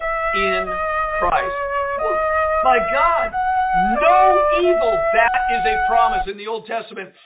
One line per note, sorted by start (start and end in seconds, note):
0.00 0.65 E5
0.65 1.31 D#5
1.34 1.98 C#5
1.98 2.63 D#5
2.63 3.29 E5
3.31 3.95 F#5
3.95 4.61 D5
4.62 5.24 E5
5.24 6.22 F#5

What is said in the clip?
in Christ. Well, my God, no evil. That is a promise in the Old Testament.